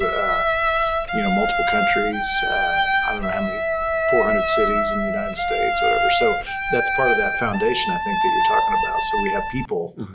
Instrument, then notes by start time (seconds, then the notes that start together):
violin
0.00 E5
1.07 F5
2.12 G5
3.22 E5
5.35 F5
6.45 G5
7.52 A5